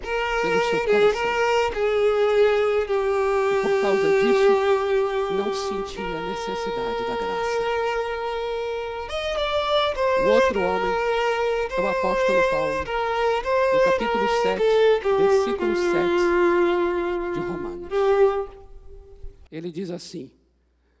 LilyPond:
\new Staff \with { instrumentName = "violin" } { \time 4/4 \tempo 4 = 104 ais'4. gis'8 ais'4 gis'4~ | gis'4 g'2.~ | g'2~ g'16 ais'4.~ ais'16~ | ais'2.~ ais'8. dis''16~ |
dis''16 d''4 c''4 ais'4.~ ais'16~ | ais'16 c''2 ais'4 c''8.~ | c''16 ais'4 a'8. g'4 f'4~ | f'2. g'4 | }